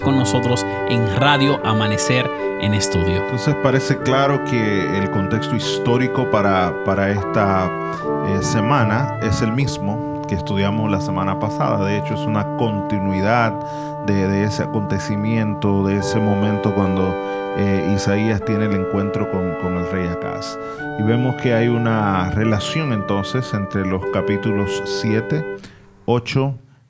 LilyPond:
<<
  \new Staff \with { instrumentName = "trumpet" } { \time 4/4 \tempo 4 = 75 b'4. c''8 d''4 b'4~ | b'4 a'2 b'4~ | b'4 cis''4 d''4 e''4 | fis''1~ |
fis''1 | g''2. e''4~ | e''2 fis''2 | d''2 b'2 | }
  \new Staff \with { instrumentName = "horn" } { \time 4/4 g'2 a'4 g'4~ | g'4 fis'2 g'4~ | g'2 fis'4 a'4~ | a'1~ |
a'1 | b'2. a'4~ | a'1~ | a'2 g'2 | }
  \new Staff \with { instrumentName = "trombone" } { \time 4/4 d'1~ | d'1~ | d'4 e'4 a8 d'4 cis'8 | d'1~ |
d'1~ | d'2. cis'4~ | cis'2 d'2~ | d'1 | }
  \new Staff \with { instrumentName = "tuba" } { \time 4/4 g,4 g4 fis4 g4~ | g4 d2 g4 | fis4 e4 d4 a,4 | d1~ |
d1 | g2. a4~ | a2 d2 | fis2 g2 | }
>>